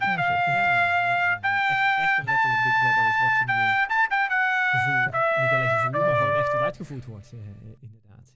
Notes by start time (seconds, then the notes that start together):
0.00 G5
0.17 F5
1.42 G5
2.26 A5
3.47 G5
3.89 A5
4.10 G5
4.29 F#5
5.12 E5
5.93 D5